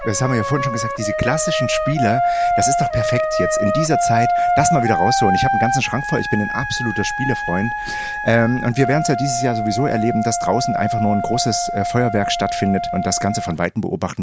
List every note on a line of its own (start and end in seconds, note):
0.00 0.97 C#5
0.97 1.94 D#5
1.94 2.90 F5
2.90 3.87 D#5
3.88 4.83 F5
4.83 5.80 G5
5.82 8.71 G#5
8.71 13.55 F5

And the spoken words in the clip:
Das haben wir ja vorhin schon gesagt, diese klassischen Spiele, das ist doch perfekt jetzt in dieser Zeit, das mal wieder rauszuholen. Ich habe einen ganzen Schrank voll, ich bin ein absoluter Spielefreund ähm, und wir werden es ja dieses Jahr sowieso erleben, dass draußen einfach nur ein großes äh, Feuerwerk stattfindet und das Ganze von Weitem beobachten.